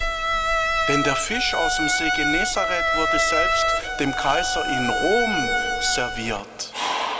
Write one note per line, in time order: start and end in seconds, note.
0.00 1.26 E5
1.29 2.55 F#5
2.55 3.82 E5
3.83 6.38 F#5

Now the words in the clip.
Denn der Fisch aus dem See Genezareth wurde selbst dem Kaiser in Rom serviert.